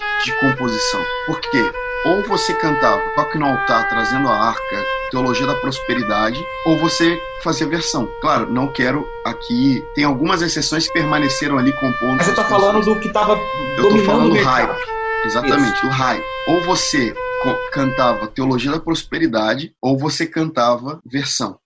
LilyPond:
\new Staff \with { instrumentName = "oboe" } { \time 4/4 \tempo 4 = 105 gis'8 a'8 b'4. ais'8 b'4 | a'2 g'2 | c''4 b'4 c''8 d''8 c''4~ | c''4 ais'2.~ |
ais'2. c''4 | d''2. c''4~ | c''4. b'8 a'4 g'4 | c''2 b'4 c''4 | }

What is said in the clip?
de composição. Por quê? Ou você cantava Toque no Altar trazendo a arca, Teologia da Prosperidade, ou você fazia versão. Claro, não quero aqui. Tem algumas exceções que permaneceram ali compondo. Mas você está falando do que estava dominando Eu estou falando do hype. Exatamente, Isso. do hype. Ou você cantava Teologia da Prosperidade ou você cantava versão.